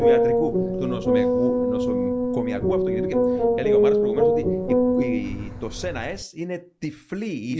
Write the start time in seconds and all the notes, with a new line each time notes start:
0.00 A#3
0.52 F#3
1.04 B3
2.61 F#3
3.12 B3
3.39 A#3
3.63 G#3
4.16 A#3
4.44 F#3
4.67 B3